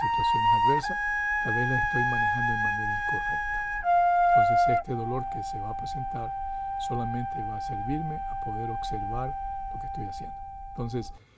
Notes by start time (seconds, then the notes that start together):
0.00 A#5
0.82 G#5
3.82 F5
4.80 G5